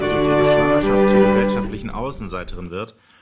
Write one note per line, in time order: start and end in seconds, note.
0.00 0.82 D3
0.00 1.64 D4
0.00 0.80 F#4
0.00 0.81 D5
0.80 1.63 G3
0.80 1.61 G4
0.80 1.66 B4